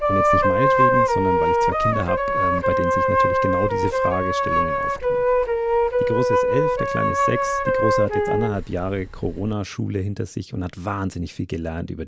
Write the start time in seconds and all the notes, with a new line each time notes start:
0.00 D5
0.42 C5
1.07 A#4
1.71 D#5
1.92 C#5
2.07 C5
2.16 C#5
2.62 C5
3.69 A#4
3.91 C5
4.10 C#5
5.01 B4
5.46 A#4
5.91 B4
6.76 C#5
7.64 C5
8.09 G#4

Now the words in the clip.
Und jetzt nicht meinetwegen, sondern weil ich zwei Kinder habe, ähm, bei denen sich natürlich genau diese Fragestellungen auftun. Die Große ist elf, der Kleine ist sechs. Die Große hat jetzt anderthalb Jahre Corona-Schule hinter sich und hat wahnsinnig viel gelernt über